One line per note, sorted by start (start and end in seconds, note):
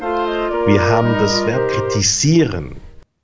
0.00 0.50 A3
0.00 1.01 F4
0.00 0.50 C5
0.00 0.26 F5
0.26 0.49 D#5
0.49 1.01 A#3
0.49 2.03 A#4
0.49 0.99 D5
1.00 1.51 G3
1.00 1.26 D#4
1.00 1.50 D#5
1.29 1.52 F4
1.51 2.01 D#3
1.51 2.02 G4
1.51 2.02 C5